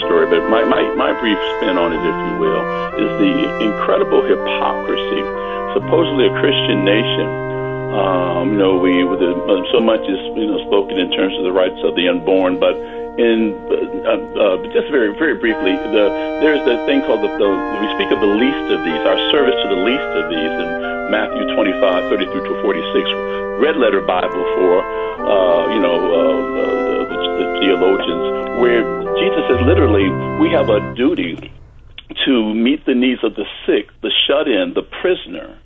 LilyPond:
<<
  \new Staff \with { instrumentName = "trumpet" } { \time 4/4 \tempo 4 = 62 a'4 c''4. d''8 e''4 | d''2 c''2~ | c''4 f''2.~ | f''1 |
g''2 gis''4 g''4 | f''4 g''8 f''8 dis''4 d''4~ | d''4 c''4 d''4 e''4 | f''4 e''4 d''4 c''4 | }
  \new Staff \with { instrumentName = "horn" } { \time 4/4 e'4 a'4. b'8 c''4~ | c''4 b'4 g'2~ | g'4 c''4. ais'4.~ | ais'1~ |
ais'2.~ ais'8 c''8 | d''2~ d''8 c''8 b'4~ | b'4 a'4 g'2 | f'4 g'4. f'8 e'4 | }
  \new Staff \with { instrumentName = "trombone" } { \time 4/4 c'4 e'4 f'4 g'4~ | g'8 d'8 g'8 f'8 dis'2~ | dis'4 f'8 dis'8 d'2~ | d'1 |
dis'2 f'4 g'8 a'8 | ais'8 gis'8 g'2.~ | g'4 e'4 d'4 c'8 b8 | c'2 b4 g4 | }
  \new Staff \with { instrumentName = "tuba" } { \time 4/4 a2 f4 e8 f8 | g2 c2~ | c4 a4 ais2~ | ais1 |
dis'2 d'4 dis'4 | ais4 b4 c'4 g4~ | g4 a4 b4 c'4 | a4 g8 f8 g8 f,8 c4 | }
>>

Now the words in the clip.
story. But my, my, my brief spin on it, if you will, is the incredible hypocrisy. Supposedly a Christian nation, um, you know, we with the, so much is you know spoken in terms of the rights of the unborn, but in uh, uh, just very very briefly, the there's the thing called the, the we speak of the least of these, our service to the least of these in Matthew 25, 30 through to 46, red letter Bible for uh, you know uh, the, the, the theologians, where Jesus says literally we have a duty to meet the needs of the sick, the shut in, the prisoner.